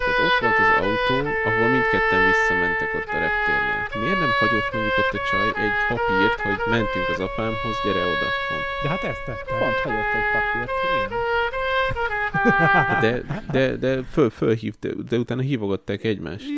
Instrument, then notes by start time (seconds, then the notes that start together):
oboe
0.00 B4
0.41 A4
0.82 B4
1.24 A4
3.07 G#4
3.91 C#5
4.71 C5
5.14 C#5
5.54 G#4
5.96 A#4
6.38 G#4
6.58 A#4
6.77 C5
7.18 C#5
9.47 C5
9.87 G#4
10.67 C5
11.10 A#4
11.52 C5
11.95 A#4
12.09 G#4
12.33 G4